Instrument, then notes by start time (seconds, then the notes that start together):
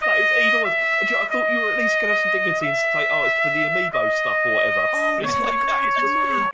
trumpet
0.01 D#5
0.64 E5
1.30 D#5
2.60 E5
3.92 D#5
5.23 C#5